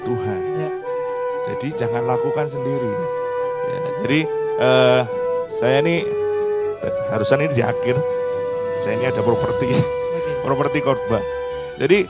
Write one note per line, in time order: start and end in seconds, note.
0.00 0.82 F#4
0.82 1.67 B4
1.71 2.51 A#4
2.51 4.20 B4
4.20 5.04 A4
5.05 5.47 B4
5.48 5.90 A4
5.92 6.76 G#4
6.78 7.59 C#5
7.59 11.81 B4